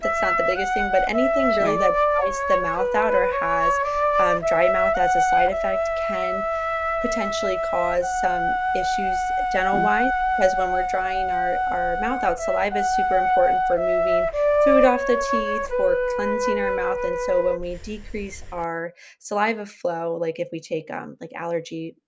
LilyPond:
\new Staff \with { instrumentName = "flute" } { \time 4/4 \tempo 4 = 109 e''4 fis''4 e''4 d''4 | cis''4 b'4 cis''4 d''4 | e''4 fis''4 e''2~ | e''2~ e''8 fis''4.~ |
fis''1~ | fis''2~ fis''8 e''8 fis''4~ | fis''4 e''4 d''4 cis''4~ | cis''8 b'2.~ b'8 | }